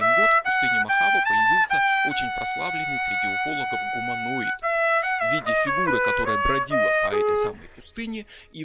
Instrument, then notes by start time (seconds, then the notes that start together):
trumpet
0.00 E5
0.44 F#5
0.87 G5
1.25 A5
1.69 G5
2.10 F#5
4.62 E5
5.02 F#5
5.19 E5
5.45 D#5
5.66 C#5
5.86 B4
6.25 C#5
6.70 D#5
7.12 G#4